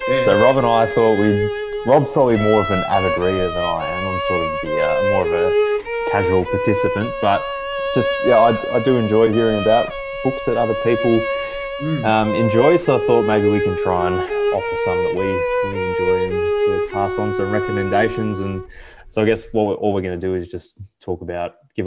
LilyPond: \new Staff \with { instrumentName = "violin" } { \time 4/4 \tempo 4 = 103 c''4 gis'2. | e''4 cis''8 dis''4 cis''4. | c''4 gis'4 ais'4 b'4 | cis''1 |
dis''4 cis''2.~ | cis''4 c''4 gis'2 | fis'8 gis'8 ais'4 b'4 ais'4 | gis'4 fis'2. | }